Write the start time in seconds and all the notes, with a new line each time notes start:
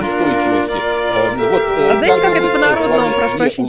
0.00 A#3 D4 F4 A#4
0.67 F4 A#4 D5
1.36 A3 G4 E5
1.67 G3
2.03 A3 F4 C5 F5
2.71 A#3 A#4 C#5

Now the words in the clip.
устойчивости. Э, вот, э, а знаете, как, как это по-народному, прошу прощения?